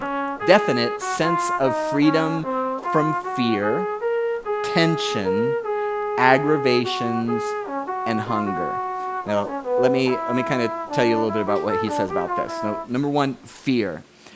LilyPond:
\new Staff \with { instrumentName = "trombone" } { \time 4/4 \tempo 4 = 149 cis'4 gis'4. fis'8 f'4 | dis'4 cis'4 c'4 f'4 | fis'4 gis'4 ais'4 gis'4~ | gis'4 ais'4 gis'2~ |
gis'4 fis'4 gis'4 cis'8 fis'8~ | fis'8 f'8 fis'2 dis'8 cis'8 | b4 e'2 d'4 | e'8 g'8 a'8 d'8 g'8 f'8 e'4 | }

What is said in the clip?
definite sense of freedom from fear, tension, aggravations, and hunger. Now, let me, let me kind of tell you a little bit about what he says about this. Now, number one, fear.